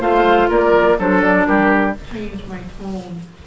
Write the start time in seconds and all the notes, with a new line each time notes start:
0.00 A3 F4 C5 F5
0.49 A#3 A#4 D5
0.98 F#3 D4 A4 C5
1.22 D5
1.46 G3 G4 A#4